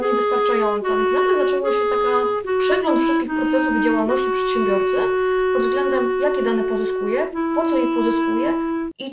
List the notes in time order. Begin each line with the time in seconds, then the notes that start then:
0.00 G#4
0.81 F#4
1.62 G#4
2.44 F#4
2.84 E4
3.25 D#4
4.05 F#4
7.32 E4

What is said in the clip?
mnie wystarczające. Więc nagle zaczęła się taka przegląd wszystkich procesów i działalności przedsiębiorcy pod względem, jakie dane pozyskuje, po co je pozyskuje i